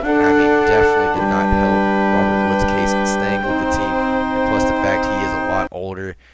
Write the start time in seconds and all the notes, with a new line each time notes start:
0.00 D4 A4 F#5
1.15 G3 B4 G5
3.42 C4 D#4 C5